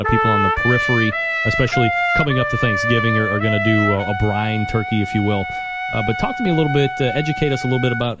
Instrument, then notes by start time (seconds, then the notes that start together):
trumpet
0.04 A4
0.55 D5
1.12 E5
1.71 F5
2.28 D5
3.40 E5
3.99 F#5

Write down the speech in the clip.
of people on the periphery, especially coming up to Thanksgiving, are, are going to do a, a, brine turkey, if you will. Uh, but talk to me a little bit, uh, educate us a little bit about